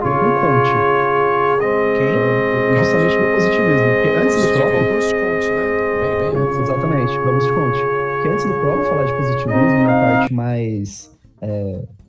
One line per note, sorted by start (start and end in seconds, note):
0.00 1.61 C#3
0.00 1.58 F4
0.00 10.27 G#4
0.00 1.60 C#5
1.60 6.33 G#3
1.60 6.34 C4
1.60 6.33 D#5
6.33 8.70 C#3
6.33 9.49 F4
6.33 9.47 C#5
8.74 9.51 C#4
9.47 10.27 C4
9.47 10.27 D#4
9.47 9.86 D#5
9.87 10.27 F5